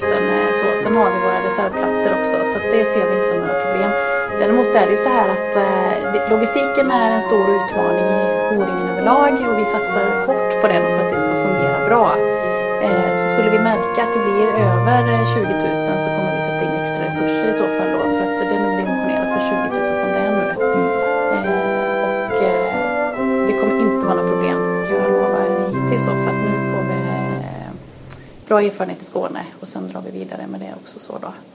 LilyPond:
<<
  \new Staff \with { instrumentName = "trumpet" } { \time 4/4 \tempo 4 = 70 dis''4 cis''4 dis''2 | f''4 dis''2 f''4 | ais''4 gis''4 fis''4 f''4 | dis''4 f''4 dis''4 f''4 |
cis''4 d''4 g''2~ | g''8 gis''8 ais''4 gis''4 g''4 | f''4 g''4 f''4 e''4 | d''2 c''2 | }
  \new Staff \with { instrumentName = "horn" } { \time 4/4 c''4 ais'4 gis'8 ais'8 c''4 | cis''4 c''2 cis''4~ | cis''4 c''4 ais'4 gis'8 ais'8 | c''4 cis''4 c''2 |
ais'1 | dis''4 f''4 dis''4 d''4 | c''4 b'4 c''8 d''8 g'4 | a'4 g'8 f'8 e'2 | }
  \new Staff \with { instrumentName = "trombone" } { \time 4/4 gis'4 f'4 dis'4 gis'4~ | gis'1 | fis'8 f'8 dis'4 cis'8 dis'8 f'8 fis'8 | gis'2. a'4 |
f'2 dis'2 | ais'2 dis'8 f'8 g'4 | c'8 d'8 e'4. d'8 c'4~ | c'4 b4 g2 | }
  \new Staff \with { instrumentName = "tuba" } { \time 4/4 gis4 ais4 c'4 gis4 | cis'4 gis2 cis'4 | fis4 gis4 ais8 c'8 cis'8 fis8~ | fis8 f8 dis8 cis8 gis8 fis8 f4 |
ais4 ais,4 dis2 | dis'4 d'4 c'4 b4 | a4 g4 a8 b8 c'4 | f4 g4 c2 | }
>>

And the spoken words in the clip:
000. eh, Så. Sen har vi våra reservplatser också, så det ser vi inte som några problem. Däremot är det ju så här att eh, logistiken är en stor utmaning i O-ringen överlag och vi satsar hårt på den för att det ska fungera bra. Eh, Så skulle vi märka att det blir över eh, 20 000 så kommer vi sätta in extra resurser i så fall då för att den är dimensionerad för 20 000 som det är nu. Eh, Och eh, det kommer inte vara några problem kan jag lova hittills så för att nu får vi eh, bra erfarenhet i Skåne och sen drar vi vidare med det också så då.